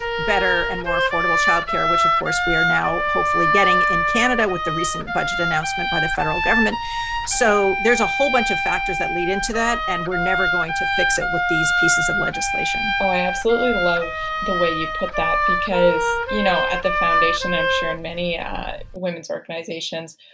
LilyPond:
\new Staff \with { instrumentName = "oboe" } { \time 4/4 \tempo 4 = 107 ais'4. c''8 d''4 e''4 | f''4 d''2. | dis''4 f''4 g''4 a''4 | ais''4 g''2.~ |
g''4 dis''4 f''4 g''4 | f''2 g''2 | f''4 dis''2 d''4 | ais'4 c''4 d''4 c''4 | }